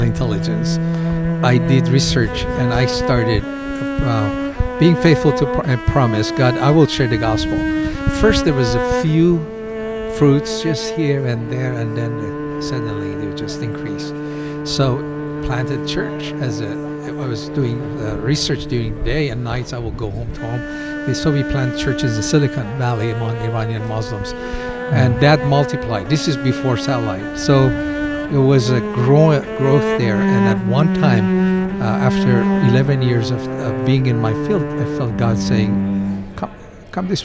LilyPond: \new Staff \with { instrumentName = "cello" } { \time 4/4 \tempo 4 = 53 e2 b4 cis'4 | b4 e'4 dis'4 cis'8 b8 | a2 d2~ | d1~ |
d2 d'2 | ais4 b2 cis'4 | d'4 gis4 a8 g8 fis4 | g4 c4 d4 g,4 | }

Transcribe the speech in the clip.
intelligence. I did research, and I started uh, being faithful to pr- uh, promise. God, I will share the gospel. First, there was a few fruits just here and there, and then uh, suddenly they just increased. So, planted church as a. I was doing uh, research during the day and nights. I will go home to home. We, so we plant churches in Silicon Valley among Iranian Muslims, and that multiplied. This is before satellite, so there was a grow- growth there. And at one time, uh, after 11 years of uh, being in my field, I felt God saying, "Come, come this